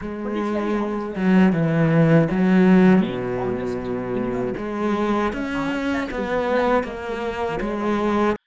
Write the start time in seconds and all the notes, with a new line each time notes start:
0.01 G#3
1.15 F#3
1.52 E3
2.30 F#3
3.02 B2
4.57 G#3
5.32 C#4
6.10 B3
6.83 A#3
7.60 G#3